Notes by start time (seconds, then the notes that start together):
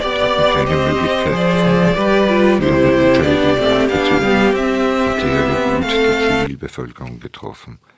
0.00 B3 G4 D5
0.66 C4 C5 D#5
1.30 F3 G#4 D5
1.95 G3 G4 B4
2.28 F4
2.60 C3 E4 G4 C5
3.22 B3 D4 D5
3.57 A3 C4
3.88 B3 D4 F5
4.21 G3 B3
4.52 C4 E5
5.19 B3
5.81 A3 A4 F5